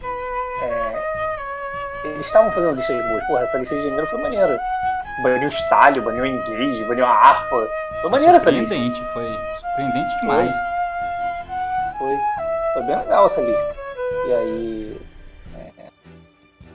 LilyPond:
\new Staff \with { instrumentName = "flute" } { \time 4/4 \tempo 4 = 131 b'4. cis''8 dis''4 cis''4~ | cis''4 dis''4 e''4 fis''8 e''8 | dis''4. e''8 fis''4 gis''4 | e''4 dis''2.~ |
dis''1~ | dis''4 f''2.~ | f''4 fis''4 gis''4 e''4 | fis''8 e''8 d''4 cis''8 b'4. | }